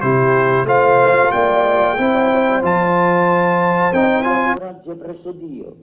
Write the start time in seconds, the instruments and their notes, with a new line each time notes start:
0.00 tuba C3, trombone E4, horn G4, trumpet C5
0.64 tuba A3, trombone F4, horn C5, trumpet F5
1.31 tuba A#3, horn D5, trumpet G5
1.97 tuba C4, trombone E4, horn C5
2.62 tuba F3, trombone F4, trumpet A5
3.92 tuba C4, trombone D#4, trumpet G5
4.22 trombone F4, trumpet G#5